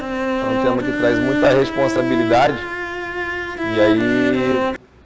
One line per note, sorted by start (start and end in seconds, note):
0.00 0.79 C4
0.80 1.59 D4
1.60 2.39 E4
2.41 3.57 F4
3.57 3.97 E4
3.97 4.34 D4
4.34 4.74 C4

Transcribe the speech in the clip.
é um tema que traz muita responsabilidade. E aí,